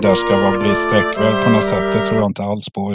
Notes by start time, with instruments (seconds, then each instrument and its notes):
0.00 bassoon A#3, clarinet F4, oboe A#4, flute D5
0.59 bassoon A3, oboe D5
1.13 bassoon G3, clarinet G4, oboe C5, flute E5
1.65 oboe A#4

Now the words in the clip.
där ska vara, bli sträckvärd på något sätt. Det tror jag inte alls på.